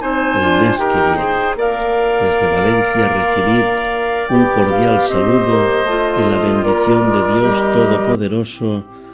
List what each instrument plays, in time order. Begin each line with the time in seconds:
0.00 bassoon C4, clarinet D#4, oboe C5, flute G#5
0.40 bassoon D4, clarinet F4
0.76 bassoon D#4, clarinet G4, oboe A#4, flute G5
1.16 clarinet G#4, oboe C5
1.55 bassoon A#3, clarinet A#4, oboe D5, flute F5
4.28 bassoon B3, clarinet G4, flute G5
4.69 flute F5
5.07 bassoon C4, oboe C5, flute D#5
5.48 bassoon A#3
5.83 bassoon A3, clarinet F4
6.62 bassoon A#3, oboe A#4, flute D5
7.00 bassoon G#3
7.40 bassoon G3, clarinet G4, flute D#5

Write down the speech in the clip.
el mes que viene. Desde Valencia recibid un cordial saludo y la bendición de Dios Todopoderoso,